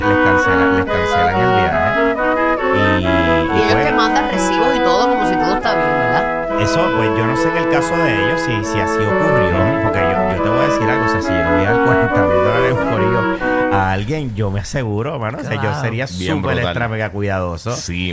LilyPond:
<<
  \new Staff \with { instrumentName = "flute" } { \time 4/4 \tempo 4 = 139 b'4 cis''4 dis''8 f''8 fis''4 | e''4 dis''4 cis''8 dis''8 e''4 | fis''2 gis''4 fis''4~ | fis''4 e''2. |
cis''4 b'2. | cis''4 d''4 e''2 | d''4 cis''4 e''4 fis''8 e''8 | d''4 cis''8 d''16 e''16 cis''4 b'4 | }
  \new Staff \with { instrumentName = "oboe" } { \time 4/4 fis'2 b'4 ais'4 | gis'4 fis'8 gis'8 a'4 gis'4 | cis''4 b'2.~ | b'8 a'8 gis'2 b'4~ |
b'8 a'4. gis'2 | a'2. gis'8 a'8 | b'4 a'4 gis'4 fis'4~ | fis'8 b'4 ais'16 gis'16 ais'4 fis'4 | }
  \new Staff \with { instrumentName = "clarinet" } { \time 4/4 dis'4 cis'4 gis'4 fis'4 | b8 cis'8 dis'8 e'8 fis'8 dis'8 e'4~ | e'4 dis'4 e'4. cis'8 | dis'4 b2 e'4~ |
e'1~ | e'4 fis'4 e'4 b4 | e'2~ e'8 d'8 cis'4 | d'8 fis'8 g'8 cis'8 fis'8 e'8 dis'4 | }
  \new Staff \with { instrumentName = "bassoon" } { \time 4/4 b4 ais4 gis4 fis4 | gis8 ais8 b4 c'4 cis'8 b8 | a4. gis8 fis8 e8 b4 | b,4 e2 gis4 |
a4 e2. | a4 fis4 cis8. d16 e8 fis8 | gis4 a4 cis'8 b8 ais4 | b4 e4 fis4 b,4 | }
>>